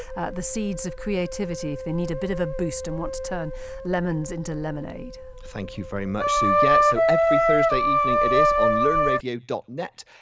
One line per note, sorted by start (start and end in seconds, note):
0.00 6.19 C5
6.19 6.94 D5
6.95 7.69 E5
7.69 9.19 D5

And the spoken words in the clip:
uh, The Seeds of Creativity, if they need a bit of a boost and want to turn lemons into lemonade? Thank you very much, Sue. Yeah, so every Thursday evening it is on learnradio.net,